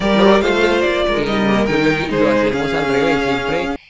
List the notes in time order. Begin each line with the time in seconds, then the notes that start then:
0.00 G3 G4 A#4 D5
0.41 A3 F4 C5 F5
0.81 A#3 D5
1.06 G#3 A#4
1.26 G3 D#4 D#5
1.46 A#3
1.66 D#3 D#4 G5
2.09 G#3 G#4 C5
2.52 C#4 F5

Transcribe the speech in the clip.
Normalmente eh, me incluyo allí, lo hacemos al revés. Siempre